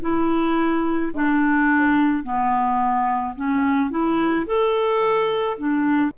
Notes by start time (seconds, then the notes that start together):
0.00 E4
1.14 D4
2.23 B3
3.35 C#4
3.90 E4
4.46 A4
5.58 D4